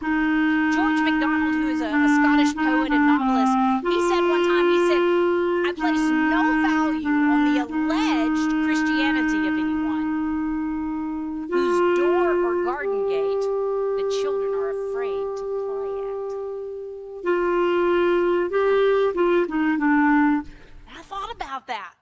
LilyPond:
\new Staff \with { instrumentName = "clarinet" } { \time 4/4 \tempo 4 = 94 dis'2. d'4 | dis'8 d'8 c'4 f'2~ | f'4 dis'2 d'4 | dis'1~ |
dis'2 f'2 | g'1~ | g'2. f'4~ | f'4 g'4 f'8 dis'8 d'4 | }